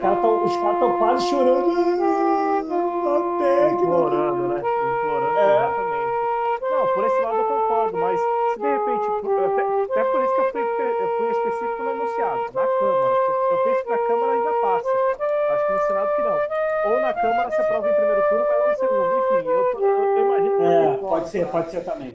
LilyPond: \new Staff \with { instrumentName = "saxophone" } { \time 4/4 \tempo 4 = 91 f'2. g'4 | f'2. ais'4~ | ais'2 c''4 a'4 | ais'4 gis'4 g'4 c''4 |
ais'2. c''4~ | c''4 ais'4. c''8 d''4~ | d''4 dis''4 f''8 dis''8 d''4~ | d''8 c''4 b'8 g'2 | }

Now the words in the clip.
caras estão quase chorando. A PEC, Implorando, né? Implorando, é. exatamente. Não, por esse lado eu concordo, mas se de repente, até, até por isso que eu fui, eu fui específico no enunciado, na Câmara, porque eu, eu, penso que na Câmara ainda passa. Acho que no Senado que não. Ou na Câmara se aprova em primeiro turno, mas não no segundo. Enfim, eu, tô, eu, eu imagino que. É, pode ser, pode ser também.